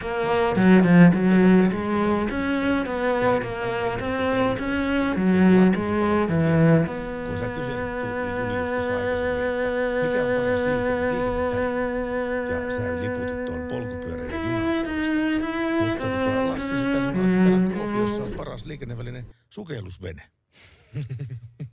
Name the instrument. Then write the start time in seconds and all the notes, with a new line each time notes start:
cello
0.01 A#3
0.56 F#3
0.83 F3
1.13 F#3
1.71 G#3
2.30 C#4
2.86 B3
3.42 A#3
3.99 C4
4.58 C#4
5.16 F#3
5.75 G#3
6.28 E3
6.86 B3
14.30 E4
14.85 D#4
15.40 E4
15.98 C4
16.57 C#4
17.13 F#3
17.74 G#3